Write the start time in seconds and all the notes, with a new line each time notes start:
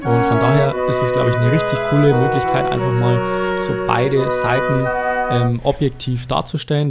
0.00 A#3 C#4 C#5 F#5
0.33 E5
0.67 B3 F#4 B4 D#5
1.39 G#3 G#4
1.74 E5
2.07 D#3 F#4 F#5
2.42 E3
2.76 F#3 A#4 C#5
4.14 B3 B4 D#5
4.83 B3 F#4